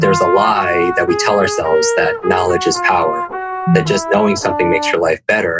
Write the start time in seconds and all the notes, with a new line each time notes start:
0.02 F4
0.55 F#4
1.08 G#4
1.64 A#4
2.22 G#4
2.48 F#4
2.75 F4
3.32 F#4
3.85 E4
4.41 D4